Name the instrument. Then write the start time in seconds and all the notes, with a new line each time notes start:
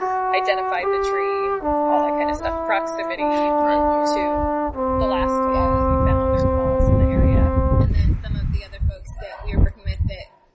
trombone
0.00 F#4
0.82 G4
1.61 D4
2.39 E4
3.17 D4
4.73 C4